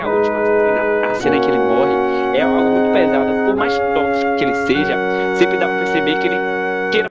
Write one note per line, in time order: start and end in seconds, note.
0.00 1.18 G#3
0.00 1.21 D#4
0.00 1.22 G#4
0.00 1.20 B4
1.20 2.38 A#3
1.20 2.39 C#4
1.20 2.37 F#4
1.20 3.55 F#5
2.37 3.56 C4
2.37 3.57 D#4
2.37 4.73 G#4
3.56 4.74 C#4
3.56 7.08 C#4
3.56 4.73 F5
4.73 7.08 F#3
4.73 7.08 A#4
4.73 7.08 F#5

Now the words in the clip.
a última cena, a cena em que ele morre, é algo muito pesado. Por mais tóxico que ele seja, sempre dá pra perceber que ele queira